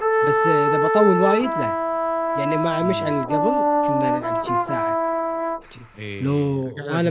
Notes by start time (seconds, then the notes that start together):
0.00 A4
1.42 E4
3.28 D4
4.21 E4
4.45 F4
4.67 E4